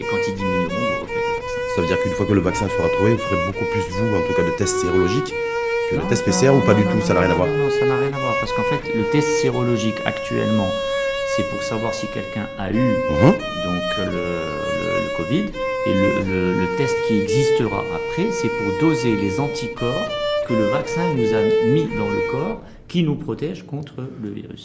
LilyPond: \new Staff \with { instrumentName = "violin" } { \time 4/4 \tempo 4 = 85 ais'8 b'8 cis''8 ais'8 b'4. ais'16 b'16~ | b'8 cis''8 ais'8 b'4 fis'4 ais'8~ | ais'8 b'4. ais'8 gis'4 cis''8 | b'8 ais'4 cis''2~ cis''8~ |
cis''2 c''4 dis''4 | cis''2 c''4 ais'4~ | ais'8 a'8 ais'2. | dis''8 d''8 c''8 ais'8 a'4 ais'4 | }